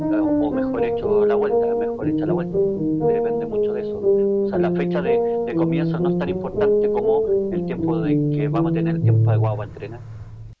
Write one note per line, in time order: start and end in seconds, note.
0.00 0.24 D#4
0.24 0.49 D4
0.51 0.76 C4
0.77 1.02 A#3
1.03 1.49 G#3
1.49 1.99 A#3
2.02 2.26 D#3
2.26 2.51 F3
2.52 2.76 G3
2.76 3.00 D#3
3.00 3.50 A#3
3.50 4.00 G#3
4.02 4.52 G3
4.53 5.03 F3
5.04 5.51 A#3
5.51 5.98 E3
5.98 6.23 F3
6.26 6.51 F#3
6.55 7.02 G#3
7.02 7.26 A3
7.26 7.51 G3
7.51 7.76 F3
7.79 8.02 E3
8.02 8.52 D3
8.52 9.01 E3
9.01 9.51 A2